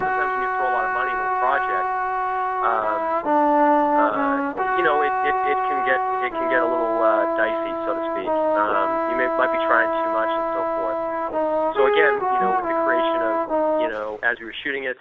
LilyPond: \new Staff \with { instrumentName = "trombone" } { \time 4/4 \tempo 4 = 138 fis'1~ | fis'2~ fis'8 e'4 d'8~ | d'4. cis'4 fis'4.~ | fis'2~ fis'8 e'4.~ |
e'2. dis'4 | e'1~ | e'2 dis'4 gis'4 | fis'4 e'2 dis'4 | }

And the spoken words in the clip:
sometimes when you throw a lot of money into a project, um, uh, you know, it, it it can get it can get a little uh, dicey, so to speak. Um, you may, might be trying too much and so forth. So again, you know, with the creation of, you know, as we were shooting it